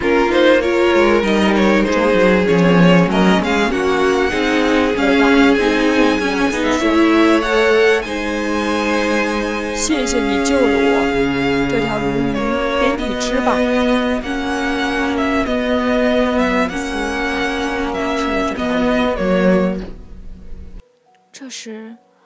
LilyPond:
<<
  \new Staff \with { instrumentName = "violin" } { \time 4/4 \tempo 4 = 97 ais'8 c''8 cis''4 dis''8 cis''8 c''4 | cis''4 dis''8 f''8 fis''2 | f''4 gis''4.~ gis''16 e''4~ e''16 | fis''4 gis''2. |
f''1 | cis''4 dis''2 fis''4~ | fis''8 e''8 dis''4. e''8 fis''4~ | fis''4 e''4 dis''4 cis''4 | }
  \new Staff \with { instrumentName = "violin" } { \time 4/4 f'4 ais'2 gis'4~ | gis'4 ais'8 gis'8 fis'4 gis'4~ | gis'2. cis''4~ | cis''4 c''2. |
gis'1 | fis'1~ | fis'1~ | fis'1 | }
  \new Staff \with { instrumentName = "viola" } { \time 4/4 cis'8 dis'8 f'4 dis'2 | cis'2. dis'4 | cis'4 dis'4 cis'8 dis'8 e'4 | a'4 dis'2. |
cis'1~ | cis'4 b2 cis'4~ | cis'4 b2 cis'4~ | cis'2 b4 ais4 | }
  \new Staff \with { instrumentName = "cello" } { \time 4/4 ais4. gis8 g4 gis8 fis8 | f4 fis8 gis8 ais4 c'4 | cis'4 c'4 cis'8 b8 a4~ | a4 gis2. |
cis'2 cis2 | ais4 b2 ais4~ | ais4 b2 ais4~ | ais2 b4 fis4 | }
>>